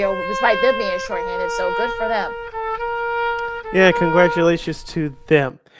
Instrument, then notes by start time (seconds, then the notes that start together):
oboe
0.00 C5
1.09 A#4
2.52 A4
2.78 A#4
3.64 A4
3.90 A#4